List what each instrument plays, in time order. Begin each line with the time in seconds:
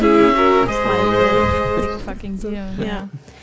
0.00 cello C#4, viola E4, violin G#4, oboe E5
0.34 viola F#4, violin A#4
0.65 cello G#3, viola G#4, violin C5, oboe D#5